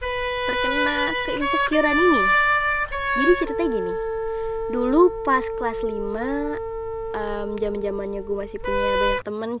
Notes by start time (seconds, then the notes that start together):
0.01 B4
1.40 C#5
1.71 D5
2.91 C#5
3.46 A4
8.63 B4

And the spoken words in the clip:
terkena keinsecurean ini. Jadi cerita gini. Dulu pas kelas 5 um, zaman-zamannya gue masih punya banyak temen